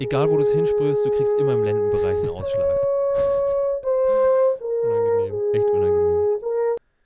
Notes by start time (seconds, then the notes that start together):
0.00 G#4
2.39 C#5
3.83 C5
4.60 A#4
5.29 G#4
6.42 A#4